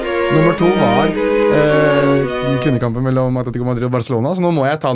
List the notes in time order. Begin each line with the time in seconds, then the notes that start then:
0.00 A#3 F4 A#4 C#5
0.33 G#3
0.57 G3 D#4 A#4 D#5
1.13 G#3 G#4 B4
1.67 A#3 C#4 F#4 C#5
2.21 B3
2.27 D#5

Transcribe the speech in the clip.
Nummer to var eh, kvinnekampen mellom Atletico Madrid og Barcelona, så nå må jeg ta